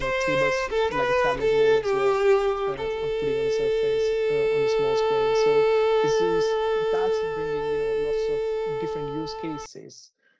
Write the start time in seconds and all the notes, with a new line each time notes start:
0.00 C5
0.70 A4
0.91 B4
1.40 A4
1.83 G4
2.77 A4